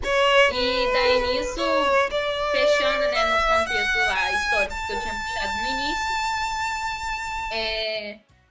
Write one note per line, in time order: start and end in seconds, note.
0.04 0.51 C#5
0.51 1.55 B4
1.57 2.10 C#5
2.11 3.14 D5
3.14 3.66 E5
3.66 4.15 F#5
4.15 4.67 G#5
4.70 7.83 A5